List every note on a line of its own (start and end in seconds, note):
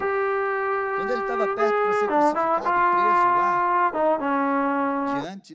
0.00 1.58 G4
1.58 2.09 G#4
2.09 2.34 D4
2.34 2.61 E4
2.64 3.93 F4
3.93 4.19 D#4
4.19 5.24 C#4